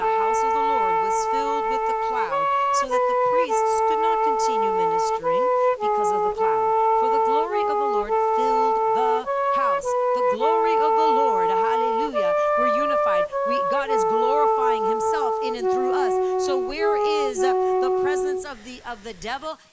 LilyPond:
\new Staff \with { instrumentName = "saxophone" } { \time 4/4 \tempo 4 = 104 a'1 | cis''4 b'4 a'2~ | a'4 b'4 gis'4 a'4~ | a'4 gis'4 a'2 |
cis''4 b'4 a'2~ | a'4 d''2 cis''4 | a'2. fis'4~ | fis'4 gis'4 fis'2 | }